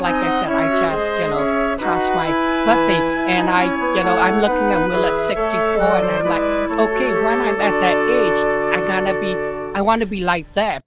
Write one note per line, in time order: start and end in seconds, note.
0.00 0.45 C4
0.00 0.43 D#4
0.00 0.49 D#5
0.00 0.22 G#5
0.24 0.46 F#5
0.43 0.89 C#4
0.43 0.65 E4
0.43 0.87 C#5
0.43 0.89 E5
0.68 0.88 F#4
0.87 1.32 G#3
0.87 1.77 G#4
0.87 1.32 C5
0.87 1.33 D#5
1.32 1.77 C#4
1.32 1.77 C#5
1.32 1.77 E5
1.77 2.23 D#4
1.77 2.21 F#4
1.77 3.55 B4
1.77 2.23 F#5
2.21 4.44 E4
2.21 2.68 E4
2.21 3.99 G#5
2.69 3.13 E3
3.13 3.35 E4
3.36 3.55 D#4
3.55 3.78 C#4
3.55 4.44 C#5
3.79 4.01 B3
3.99 4.45 A3
3.99 4.87 F#5
4.44 4.89 B3
4.44 4.90 D#4
4.44 5.33 B4
4.90 5.35 E3
4.90 5.33 G#4
4.90 5.79 E5
5.33 5.78 A3
5.33 6.22 A4
5.33 5.78 C#5
5.78 6.22 F#3
5.78 6.01 F#4
5.78 6.68 D5
6.01 6.23 C5
6.22 6.67 G#3
6.22 6.88 E4
6.22 6.68 B4
6.68 7.58 A3
6.68 9.80 A4
6.68 7.56 C#5
6.90 7.12 F#4
7.12 7.56 G4
7.56 9.80 D3
7.56 9.79 F#4
7.56 9.78 D5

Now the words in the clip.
like I said, I just, you know, passed my birthday and I, you know, I'm looking at Will at 64 and I'm like, okay, when I'm at that age, I gotta be, I want to be like that